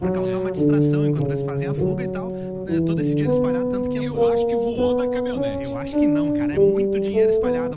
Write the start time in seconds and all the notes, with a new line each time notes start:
0.01 F#3
0.57 D3
1.18 C#3
1.79 F#3
2.68 E3
2.96 D3
3.25 B3
4.16 A#3
4.77 B3
5.35 C#4
5.92 D4
6.55 G3
7.13 A3
7.42 B3